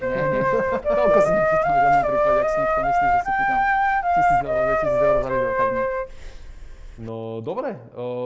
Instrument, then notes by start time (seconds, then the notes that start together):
flute
0.00 C5
0.84 D5
1.24 D#5
1.63 F5
2.02 D5
2.42 D#5
2.82 F5
3.24 G5
4.02 F5
4.45 D#5
4.84 D5
5.28 C5